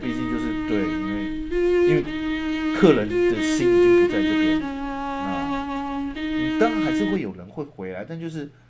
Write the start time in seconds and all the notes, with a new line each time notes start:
0.02 D#4
1.51 F4
2.06 D#4
3.09 F4
3.35 D#4
3.59 F4
4.09 D#4
4.60 C#4
6.15 D#4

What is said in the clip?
毕竟就是对，因为因为客人的心已经不在这边了。那你当然还是会有人会回来，但就是